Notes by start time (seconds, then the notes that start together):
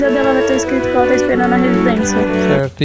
0.00 A3 E4 A4 C#5
0.34 A#3
0.63 B3 F#4 B4
0.99 D4
1.31 F#3 C#4 A4
1.63 E4
1.97 G3 B3 D4 B4
2.26 F#3 A3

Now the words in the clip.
e a dela vai ter escrito que ela tá esperando a residência. Certo.